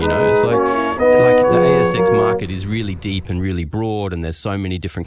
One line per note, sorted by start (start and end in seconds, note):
0.00 0.47 G#3
0.00 0.48 D#4
0.00 0.49 G#4
0.00 0.48 B4
0.47 0.95 A#3
0.47 0.96 C#4
0.47 0.72 F#4
0.47 0.98 C#5
0.72 0.96 E4
0.98 1.93 B3
0.98 1.46 B3
0.98 1.45 D#4
0.98 1.43 D#5
1.43 1.96 F3
1.43 1.93 G#4
1.43 2.39 C#5
1.93 2.44 F#3
1.93 2.41 A#3
1.93 2.41 F#4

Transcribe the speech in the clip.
You know, it's like like the ASX market is really deep and really broad, and there's so many different